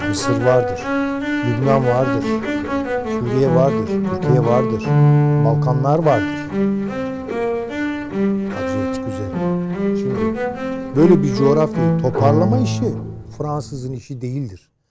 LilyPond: \new Staff \with { instrumentName = "double bass" } { \time 4/4 \tempo 4 = 148 d'8 cis'8 b4 cis'4 d'4 | a8 b8 cis'8 a8 d'8 cis'8 b8 a8 | gis8 e8 a8 g8 fis8 d8 a4 | d2. d'4 |
g4 c'4 ais4 d'4 | g4 c'2 f4 | g4 a8 b8 c'4 g4 | a4 e4 a,2 | }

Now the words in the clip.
Mısır vardır. Lübnan vardır. Suriye vardır. Türkiye vardır. Balkanlar vardır. Adriyatik üzerinden. Şimdi böyle bir coğrafyayı toparlama işi Fransızın işi değildir.